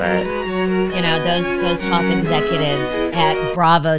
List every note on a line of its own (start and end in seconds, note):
0.00 0.22 F#3
0.00 1.33 F#4
0.00 0.23 A#4
0.00 0.89 A#5
0.23 0.45 G#3
0.23 0.45 B4
0.45 0.90 F#3
0.45 0.67 C#5
0.67 0.89 A#4
0.89 1.34 B3
0.89 1.33 D#5
0.89 1.78 G#5
1.33 1.80 C#4
1.33 1.77 F4
1.33 1.57 C#5
1.57 1.78 B4
1.78 2.25 F#3
1.78 2.24 C#4
1.78 2.21 A#4
1.78 2.23 F#5
2.21 2.46 G#3
2.21 2.46 B3
2.21 2.66 G#4
2.21 2.65 E5
2.46 2.67 A#3
2.46 2.67 C#4
2.65 3.12 B3
2.65 2.89 D#4
2.65 2.90 F#4
2.65 3.10 D#5
2.91 3.14 E4
2.91 3.10 G#4
3.10 3.56 A#3
3.10 3.56 F#4
3.10 3.55 A#4
3.10 3.34 C#5
3.34 3.56 D#5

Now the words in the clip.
it you know those those top executives at Bravo